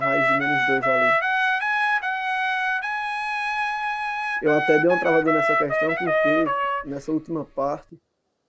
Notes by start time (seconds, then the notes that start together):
0.00 E5
0.40 F#5
0.81 E5
1.21 F#5
1.60 G#5
2.01 F#5
2.81 G#5
4.46 F#5
4.88 G#5
5.04 F#5
5.26 E5
5.69 D#5
5.88 E5
5.97 F#5
6.06 D#5
6.46 C#5